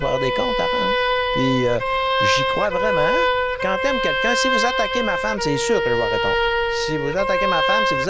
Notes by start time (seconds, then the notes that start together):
0.00 B4
1.79 C5
2.70 B4
3.59 C5
5.37 A#4
7.17 C5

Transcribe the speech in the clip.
vais avoir des comptes à rendre. Puis euh, j'y crois vraiment. Quand t'aimes quelqu'un, si vous attaquez ma femme, c'est sûr que je vais répondre. Si vous attaquez ma femme, si vous